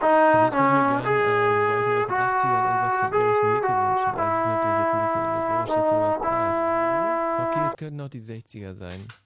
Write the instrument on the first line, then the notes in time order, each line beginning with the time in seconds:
trombone
0.01 D#4
0.51 C#4
1.04 G#4
2.08 F#4
3.12 G#4
3.62 F#4
4.17 E4
5.68 D#4
6.23 E4